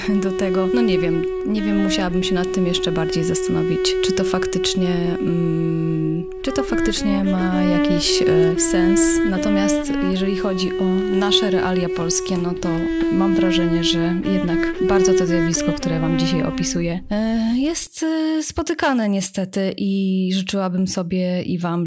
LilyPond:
\new Staff \with { instrumentName = "viola" } { \time 4/4 \tempo 4 = 114 fis'2. dis'4 | fis'1~ | fis'1~ | fis'16 g'8 e'8 cis'8 d'16 e'16 d'4 fis'8.~ |
fis'16 e'4. d'4 cis'8 fis'8.~ | fis'1 | e'2. d'8 e'8 | fis'4 e'8 d'8 c'2 | }